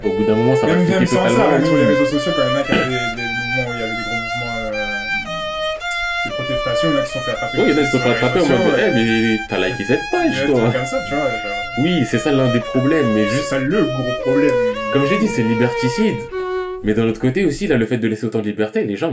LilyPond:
\new Staff \with { instrumentName = "violin" } { \time 4/4 \tempo 4 = 114 a'2 b'4 c''4 | d''4 e''8 f''8 g''4 f''4~ | f''4 g''4 dis''4 f''4 | d''4. dis''8 f''2 |
g''2 gis''2 | f''2. dis''4 | cis''2 dis''4 b'4 | cis''4 ais'2 fis'4 | }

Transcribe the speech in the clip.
au bout d'un moment ça va même, fliquer même sans ça, totalement même oui. sur les réseaux sociaux, quand il y en a qui avaient des, des mouvements où il y avait des gros mouvements, euh, de protestation, il y en a qui se sont fait attraper. Oui, il y en a qui se sont fait attraper en mode, eh, mais t'as liké cette page, toi. c'est comme ça, tu vois. genre. Oui, c'est ça l'un des problèmes, mais C'est juste, ça le gros problème. comme je l'ai dit, c'est liberticide. Mais d'un autre côté aussi, là, le fait de laisser autant de liberté, les gens,